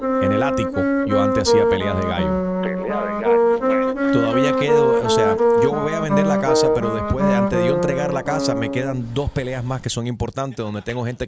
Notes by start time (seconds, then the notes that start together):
0.00 C4
0.71 C#4
1.08 C4
1.44 A#3
1.78 G#3
2.15 F#3
2.87 G#3
3.23 A#3
3.59 C4
3.94 C#4
4.30 C4
4.66 A#3
5.02 A3
5.36 A#3
5.70 G#3
6.08 G3
6.44 D#3
6.79 G#3
7.18 G3
7.50 F3
8.24 C#3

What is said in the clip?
en el ático, yo antes hacía peleas de gallo. Pelea de gallo. Bueno. Todavía quedo, o sea, yo voy a vender la casa, pero después, de, antes de yo entregar la casa, me quedan dos peleas más que son importantes, donde tengo gente